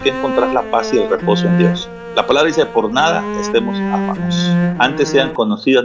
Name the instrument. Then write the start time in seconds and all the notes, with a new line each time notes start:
cello
0.00 C4
0.59 A3
1.21 F3
1.77 A#3
2.97 G#3
3.55 G3
4.16 F3
4.75 D#3